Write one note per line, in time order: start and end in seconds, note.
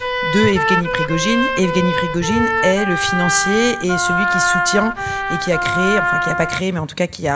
0.00 0.54 B4
0.54 0.82 A4
0.84 1.08 B4
1.08 1.61 C5
1.61 2.16 B4
2.21 2.75 A4
2.75 3.85 G4
3.87 4.95 F4
4.95 5.50 G4
5.50 6.61 F4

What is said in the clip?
de Evgeny Prigogine. Evgeny Prigogine est le financier et celui qui soutient et qui a créé, enfin qui n'a pas créé, mais en tout cas qui a